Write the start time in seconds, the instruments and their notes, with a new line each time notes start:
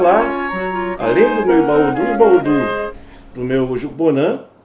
0.00 bassoon C#4, clarinet F4, oboe C#5, flute G#5
0.48 bassoon F#3, flute A#5
0.55 clarinet F#4
0.71 clarinet F4
0.98 bassoon G#3, clarinet D#4, oboe C5, flute G#5
1.44 bassoon A#3, clarinet C#4, oboe A#4, flute F#5
1.71 bassoon C4, clarinet D#4
1.93 bassoon C#4, clarinet F4, oboe G#4, flute F5
2.17 clarinet F#4, oboe A#4
2.42 bassoon G#3, clarinet G#4, oboe C5, flute D#5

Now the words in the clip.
lá, além do meu Ibaodu, Ibaodu do meu Jubonã